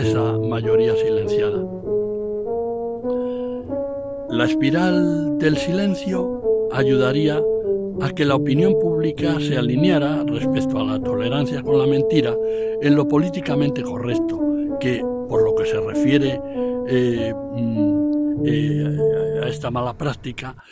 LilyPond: \new Staff \with { instrumentName = "tuba" } { \time 4/4 \tempo 4 = 98 a,4 a4 gis8 fis8 gis4 | ais4 b4 cis'4 dis'4 | d'4 cis'4 b8 a8 gis4 | a8 g8 fis8 d8 a4 d4 |
d'4 c'4 b4 a4~ | a4 d'8 cis'8 b4 e'8 d'8 | cis'8 b8 a4 d'8 cis'8 b4 | cis'4 d'4 d4 a4 | }